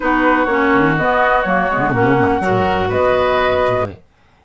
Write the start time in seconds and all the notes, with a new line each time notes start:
0.00 B3 D#4 F#4 B4
0.45 A#3 C#4 C#5
0.96 B3 D#5
1.42 F#3 A#3 C#5
1.69 G#3 B3
1.93 A#3 C#4 F#5
2.40 F#3 F#4 A#4
2.88 B3 B4 D#5